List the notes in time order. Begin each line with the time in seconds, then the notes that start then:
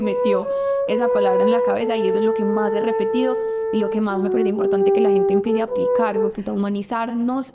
0.00 B4
0.42 C#5
0.87 B4
1.79 A4
4.09 F#4
4.54 G4
5.44 A4
5.67 B4
6.12 A4